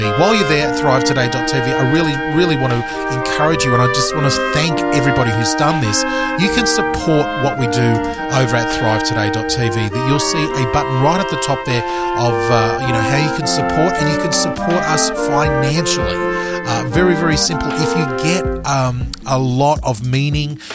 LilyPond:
<<
  \new Staff \with { instrumentName = "flute" } { \time 4/4 \tempo 4 = 103 f''2 g''2~ | g''2 d''4 dis''4 | f''4 g''4 gis''4 g''4 | f''2 g''2~ |
g''4 ais''2. | a''4 g''2 f''4 | d''4 dis''4 d''4 c''4~ | c''4 ais'4 a'4 g'4 | }
  \new Staff \with { instrumentName = "oboe" } { \time 4/4 c''4 ais'2.~ | ais'4. c''8 d''4 c''4 | ais'2 c''4 g'4 | c''4 ais'2.~ |
ais'4 dis''8 cis''8 c''2~ | c''4 d''4 c''8 ais'8 a'4~ | a'4 g'4 f'8 g'8 a'4~ | a'4 g'4 f'2 | }
  \new Staff \with { instrumentName = "clarinet" } { \time 4/4 gis'4 d'4 dis'2~ | dis'4 g'2. | f'4 dis'2.~ | dis'4 d'4 dis'2~ |
dis'8 f'8 g'2. | f'2 e'4 c'4 | d'8 c'8 ais8 c'8 d'8 dis'8 f'4~ | f'8 dis'8 d'8 c'16 ais16 c'2 | }
  \new Staff \with { instrumentName = "bassoon" } { \time 4/4 gis4 ais4 dis2~ | dis4 dis'4 b4 c'4 | d'4 dis'4 c'4 ais4 | gis4 ais4 dis2~ |
dis4 dis'4 e'2 | f'4 ais4 c'4 f4 | fis4 g8 a8 ais4 f4~ | f4 g4 a8 ais8 c'4 | }
>>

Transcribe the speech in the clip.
While you're there at thrivetoday.tv, I really, really want to encourage you, and I just want to thank everybody who's done this. You can support what we do over at thrivetoday.tv. That you'll see a button right at the top there of uh, you know how you can support, and you can support us financially. Uh, very, very simple. If you get um, a lot of meaning